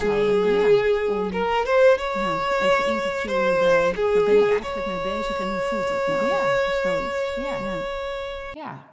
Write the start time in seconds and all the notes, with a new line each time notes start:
0.00 G#4
1.32 A#4
1.65 C5
1.98 C#5
3.27 C5
3.96 G#4
4.62 C#5